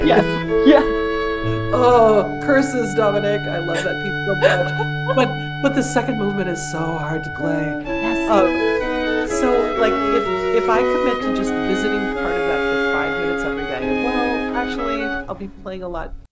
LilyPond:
<<
  \new Staff \with { instrumentName = "oboe" } { \time 4/4 \tempo 4 = 126 b'4 cis''2. | fis''1~ | fis''1~ | fis''1~ |
fis''8 a''4 gis''4 fis''4 e''8~ | e''2~ e''8 dis''4. | fis''4. f''2~ f''8~ | f''8 fis''8 gis''4. fis''8 e''8 fis''8 | }
  \new Staff \with { instrumentName = "violin" } { \time 4/4 gis'4 a'2.~ | a'1~ | a'1~ | a'1~ |
a'4. b'4. a'8 gis'8~ | gis'8 fis'8 gis'8 ais'4 b'4 gis'8~ | gis'1~ | gis'1 | }
  \new Staff \with { instrumentName = "viola" } { \time 4/4 e'1 | d'1~ | d'1~ | d'1~ |
d'8 e'2 dis'4 e'8 | dis'8 cis'4 fis'2 dis'8~ | dis'4. cis'2~ cis'8~ | cis'4 dis'2 cis'4 | }
  \new Staff \with { instrumentName = "tuba" } { \time 4/4 e4 a2 a,4 | d1~ | d1~ | d2.~ d8 d'8~ |
d'8 cis'4 b8 a8 b4 cis'8 | b8 ais8 gis8 fis4 b4 c'8~ | c'4. cis'2~ cis'8~ | cis'4 c'2 cis'4 | }
>>